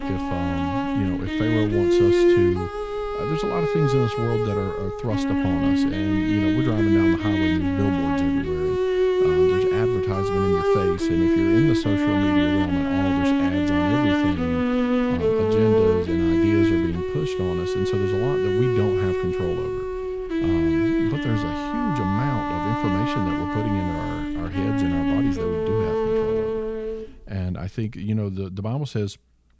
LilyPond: \new Staff \with { instrumentName = "viola" } { \time 4/4 \tempo 4 = 71 cis'4. dis'8 f'4 gis'4~ | gis'2 cis'4 dis'4 | e'8 dis'8 cis'4 fis'2 | g'4 e'4 d'4 cis'4 |
d'4 b4 a4 e'4 | fis'1 | e'4 d'2.~ | d'4 cis'4 a2 | }